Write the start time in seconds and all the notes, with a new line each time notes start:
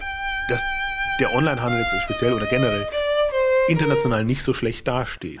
0.00 G5
1.66 F5
2.07 D#5
2.92 D5
3.31 C5
3.75 A#4